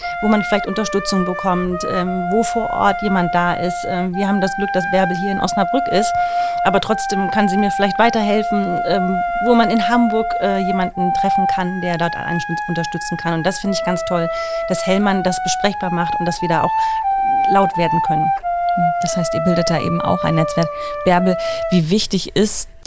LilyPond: \new Staff \with { instrumentName = "flute" } { \time 4/4 \tempo 4 = 88 f''4 d''4. dis''8 f''4~ | f''2 g''2 | f''2 g''2 | f''1 |
g''4 gis''2. | e''2 fis''4 gis''4 | a''4 g''4 a''8 g''8 f''4 | e''4 d''2 e''4 | }